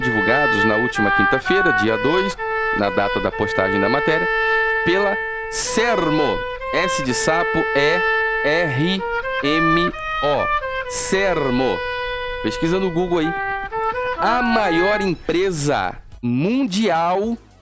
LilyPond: \new Staff \with { instrumentName = "oboe" } { \time 4/4 \tempo 4 = 127 a'2 g'4 fis'4 | b'4 a'4 b'4 a'4~ | a'1 | b'2 c''4 a'4~ |
a'2. ais'8 c''8 | d''4 dis''4 d''8 c''8 b'4~ | b'1 | g'4 a'8 b'8 e'8 fis'8 gis'4 | }